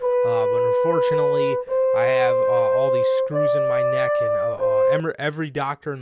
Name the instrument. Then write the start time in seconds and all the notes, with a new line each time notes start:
horn
0.00 B4
1.67 C5
3.32 D5
4.59 C5